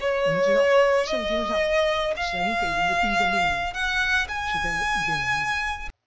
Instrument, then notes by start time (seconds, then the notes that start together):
violin
0.00 C#5
1.07 D#5
2.16 F5
3.73 F#5
4.28 G#5